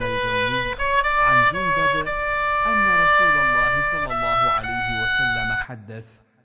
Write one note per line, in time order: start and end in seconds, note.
0.00 0.76 B4
0.78 1.03 C#5
1.03 1.53 D5
1.53 2.04 C#5
2.05 4.09 D5
4.09 4.60 E5
4.62 5.65 F#5